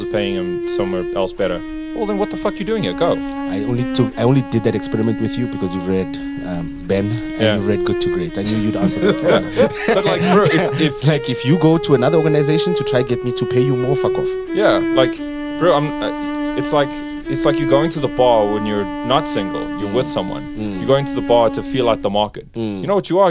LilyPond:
\new Staff \with { instrumentName = "viola" } { \time 4/4 \tempo 4 = 87 f'2 dis'2 | cis'4. c'8 cis'2~ | cis'2 dis'4 f'4 | dis'2 gis'2 |
ais'4 gis'2 fis'4~ | fis'4 e'4 d'2~ | d'4 e'4 d'2~ | d'2 cis'2 | }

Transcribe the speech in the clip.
is paying them somewhere else better, well, then what the fuck you doing here? Go. I only took I only did that experiment with you because you've read um, Ben and Yeah. you've read Good to Great. I knew you'd answer that. But like, bro, if, if like if you go to another organization to try get me to pay you more, fuck off. yeah, like, bro, I'm. Uh, it's like it's like you're going to the bar when you're not single. You're mm. with someone. Mm. You're going to the bar to feel out the market. Mm. You know what you are?